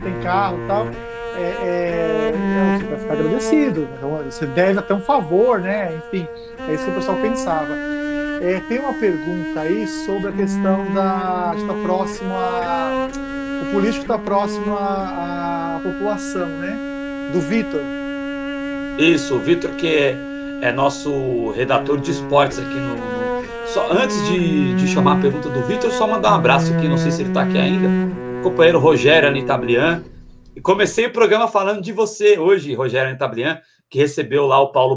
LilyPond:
\new Staff \with { instrumentName = "cello" } { \time 4/4 \tempo 4 = 64 ais,4 ais4 a8 g8 a4 | ais2. c'4 | d'4 dis'2 g4 | gis4 ais8 c'8 cis'4 gis4 |
cis'1~ | cis'2. cis4 | cis'8 b8 ais8 gis8 fis4 b4 | e4 fis4 b,2 | }